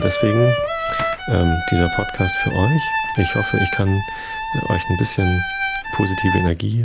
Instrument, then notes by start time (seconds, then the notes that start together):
violin
0.00 D5
0.67 E5
1.18 F#5
2.17 G5
2.50 A5
3.15 G5
3.85 A5
5.17 G5
5.83 A5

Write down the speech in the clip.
deswegen ähm, dieser Podcast für euch. Ich hoffe, ich kann äh, euch ein bisschen positive Energie